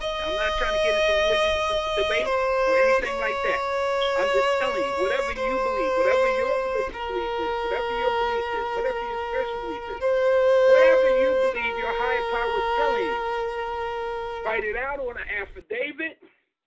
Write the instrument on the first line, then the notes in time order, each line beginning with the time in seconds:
violin
0.00 D#5
2.24 C5
3.04 C#5
5.36 C5
6.93 A#4
10.00 C5
11.54 A#4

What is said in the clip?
I'm not trying to get into religious debate or anything like that. I'm just telling you, whatever you believe, whatever your religious belief is, whatever your belief is, whatever your spiritual belief is, whatever you believe your higher power is telling you, write it out on an affidavit.